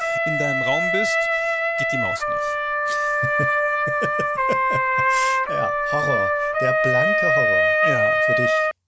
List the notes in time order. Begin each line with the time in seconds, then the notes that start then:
0.00 E5
2.20 D5
4.36 C5
5.46 D5
6.54 D#5